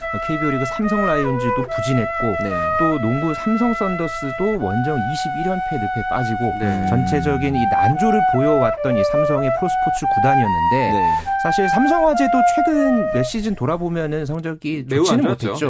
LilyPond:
\new Staff \with { instrumentName = "flute" } { \time 4/4 \tempo 4 = 144 e''2 dis''4 b'4 | e''2 dis''4 e''4~ | e''2. fis''4~ | fis''1~ |
fis''2 g''4 fis''4 | e''4 d''4. e''8 fis''4 | g''4 ais''4 a''4 g''4~ | g''4 f''4. dis''4. | }